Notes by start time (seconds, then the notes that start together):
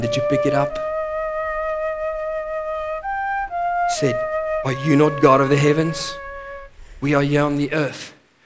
0.00 D5
0.69 D#5
3.01 G5
3.49 F5
3.95 D#5
4.63 C#5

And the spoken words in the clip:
Did you pick it up? Said, Are you not God of the heavens? We are here on the earth.